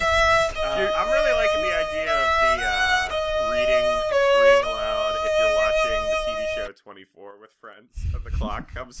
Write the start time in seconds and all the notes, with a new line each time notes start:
0.00 E5
0.55 D#5
2.06 E5
2.57 F#5
3.10 D#5
4.11 C#5
4.62 D#5